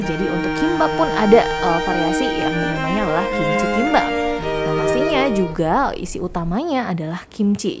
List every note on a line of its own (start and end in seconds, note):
0.00 1.65 D#3
0.00 3.86 D#4
0.00 2.74 A#4
0.00 3.31 G5
1.66 2.48 D#4
2.51 2.76 D4
2.74 3.03 C4
2.74 3.84 C5
3.03 3.30 A#3
3.31 3.86 G#3
3.31 4.41 F5
3.86 4.39 A#3
3.86 4.41 D4
3.86 5.55 A#4
4.39 5.49 D#3
4.39 5.52 G4
4.39 5.52 D#5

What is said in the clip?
Jadi untuk kimbap pun ada uh, variasi yang namanya adalah kimchi kimbap. Yang pastinya juga isi utamanya adalah kimchi.